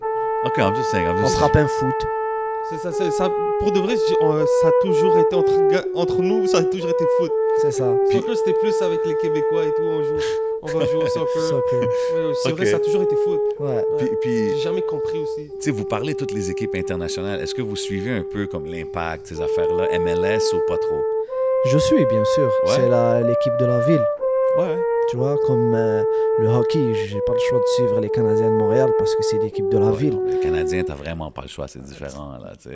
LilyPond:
\new Staff \with { instrumentName = "horn" } { \time 4/4 \tempo 4 = 62 a'2. gis'4 | a'8 b'8 a'8 g'8 fis'4 b'8 a'8 | g'8 a'2~ a'8 b'4~ | b'4 gis'4 a'2 |
g'1 | a'2 c''2 | d''4 c''8 ais'8 a'2 | b'4 a'4. g'8 fis'4 | }